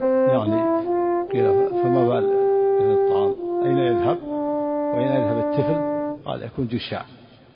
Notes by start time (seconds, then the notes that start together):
0.00 C4
0.42 E4
0.84 F4
1.28 G4
1.69 F4
2.10 G4
3.37 F4
4.20 D4